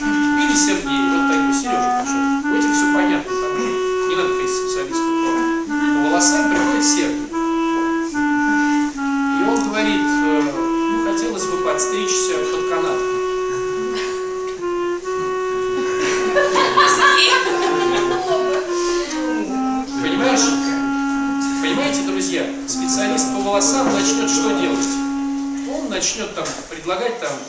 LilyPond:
\new Staff \with { instrumentName = "clarinet" } { \time 4/4 \tempo 4 = 74 d'4 cis'4 b8 cis'8 d'4 | fis'2 e'4 d'4~ | d'4 e'4 d'4 cis'4 | d'4 e'4 fis'2~ |
fis'2 f'8 fis'4.~ | fis'4. f'4 fis'8 f'8 dis'8 | c'8 cis'2.~ cis'8 | c'4 cis'2. | }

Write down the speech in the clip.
Или Сергей, вот такой, Сережа пришел. У этих все понятно, там уже не надо ходить специалисту по, по волосам, приходит Сергей. И он говорит, э, ну хотелось бы подстричься под канатку. Понимаешь? Понимаете, друзья, специалист по волосам начнет что делать? Он начнет там предлагать там,